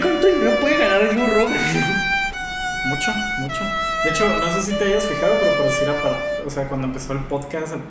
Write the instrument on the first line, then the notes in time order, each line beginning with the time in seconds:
violin
0.00 D5
1.17 E5
1.46 F#5
1.73 G5
2.32 F#5
3.48 E5
4.69 D5